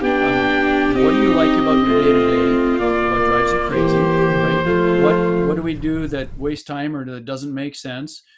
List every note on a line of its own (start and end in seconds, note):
0.00 0.93 B3
0.00 0.96 D4
0.00 1.85 G4
0.00 0.94 G5
0.94 1.86 C4
0.94 1.63 D#4
0.94 2.79 D#5
1.63 2.79 C4
1.87 2.79 A3
1.87 3.72 F4
2.79 3.71 A#3
2.79 4.65 A#3
2.79 3.70 D5
3.70 4.64 E3
3.70 4.64 G4
3.70 5.55 C5
4.64 5.56 F3
4.64 5.58 A3
4.64 5.56 F4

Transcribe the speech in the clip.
um, what do you like about your day to day? What drives you crazy, mm-hmm. right? What what do we do that wastes time or that doesn't make sense?